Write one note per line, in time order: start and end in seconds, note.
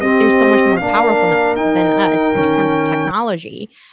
0.00 0.78 C4
0.00 0.79 C4
0.00 0.79 G4
0.00 0.76 D#5
0.76 1.55 A#3
0.76 1.57 D4
0.76 3.11 A#4
0.76 1.54 F5
1.55 2.33 D#4
1.55 3.11 G5
2.33 3.11 D#3
2.33 3.11 C#4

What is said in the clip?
they're so much more powerful than, than us in terms of technology.